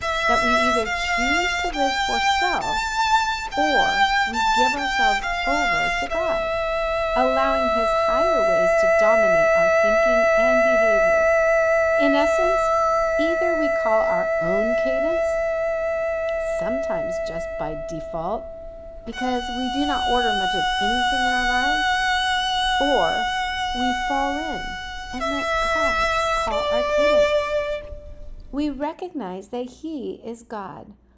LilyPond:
\new Staff \with { instrumentName = "violin" } { \time 4/4 \tempo 4 = 69 e''4 f''4 g''4 a''4 | g''4 a''8 g''8 f''4 e''4~ | e''1~ | e''1~ |
e''1~ | e''2 fis''2~ | fis''1~ | fis''4 e''4. d''4. | }